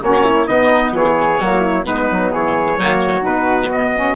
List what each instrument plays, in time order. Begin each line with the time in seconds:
0.00 bassoon A#3, saxophone C#4, flute F#4, trumpet C#5
0.24 flute E4
0.46 bassoon B3, saxophone B3, flute D#4, trumpet D#5
0.93 bassoon E3, flute G#4, trumpet C#5
1.40 bassoon F#3, saxophone A#3, flute F#4
1.60 flute E4
1.85 bassoon G#3, saxophone B3, flute D#4, trumpet B4
2.11 bassoon F#3
2.32 bassoon E3, flute G#4, trumpet C#5
2.77 bassoon F#3, saxophone A#3, flute F#4
3.21 bassoon B2, saxophone D#4, trumpet B4
3.71 saxophone B3, trumpet D#5
3.95 saxophone C#4